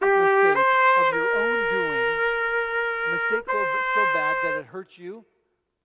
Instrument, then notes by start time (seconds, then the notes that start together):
trumpet
0.01 G4
0.55 C5
1.12 A#4
3.47 C5